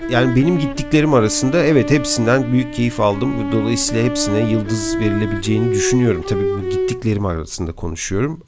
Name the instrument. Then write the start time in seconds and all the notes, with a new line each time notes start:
viola
0.00 E4
0.40 C#4
0.75 D4
3.11 C#4
3.86 D4
4.65 E4
5.43 F#4
6.23 G4
6.60 F#4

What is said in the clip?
Yani benim gittiklerim arasında evet hepsinden büyük keyif aldım. Dolayısıyla hepsine yıldız verilebileceğini düşünüyorum. Tabii bu gittiklerim arasında konuşuyorum.